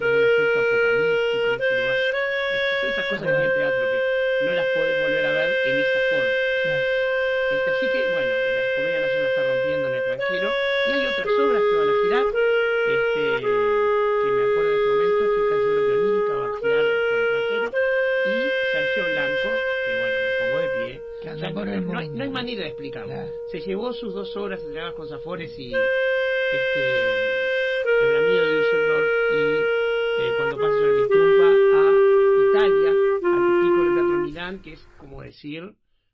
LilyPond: \new Staff \with { instrumentName = "clarinet" } { \time 4/4 \tempo 4 = 56 ais'4. c''8 cis''4 c''4~ | c''1~ | c''4. cis''4 gis'4 ais'8~ | ais'8 gis'2. ais'8~ |
ais'8 c''2. ais'8~ | ais'1 | c''2 ais'2~ | ais'8 gis'8 g'2 f'4 | }